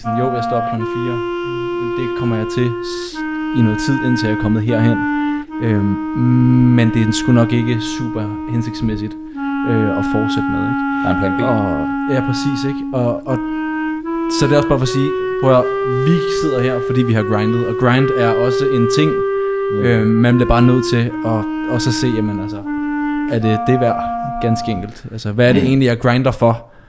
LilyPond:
\new Staff \with { instrumentName = "clarinet" } { \time 4/4 \tempo 4 = 77 ais4 f'2. | dis'2 d'4 dis'4~ | dis'1 | cis'1~ |
cis'4 dis'4 e'4 fis'4 | g'2 fis'4 g'4~ | g'2 f'4 dis'4~ | dis'4 d'4 ais2 | }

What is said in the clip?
Sådan, jo, jeg står op klokken 4, mm. det kommer jeg til i noget tid, indtil jeg er kommet herhen. Øhm, men det er sgu nok ikke super hensigtsmæssigt øh, at fortsætte med, ikke? Der er en plan B. Og, ja, præcis, ikke? Og, og så det er også bare for at sige, prøv at, vi sidder her, fordi vi har grindet, og grind er også en ting, mm. øh, man bliver bare nødt til at, og så se, jamen altså, er det det værd, ganske enkelt. Altså, hvad er det egentlig, jeg grinder for?